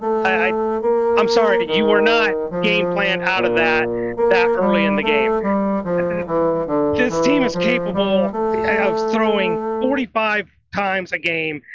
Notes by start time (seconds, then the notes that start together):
0.00 A3
0.81 A#3
1.67 D#3
2.50 F3
3.34 A#2
4.16 A#3
4.60 G3
5.01 A3
5.42 G3
5.84 F3
6.26 E3
6.66 D3
7.09 E3
7.53 F3
7.92 G3
8.32 A3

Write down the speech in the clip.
I, I I'm sorry, you were not game planned out of that that early in the game. This team is capable of throwing 45 times a game.